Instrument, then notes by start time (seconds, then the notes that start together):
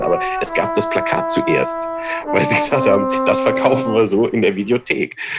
trombone
0.00 F#4
0.45 E4
2.25 D4
2.68 C4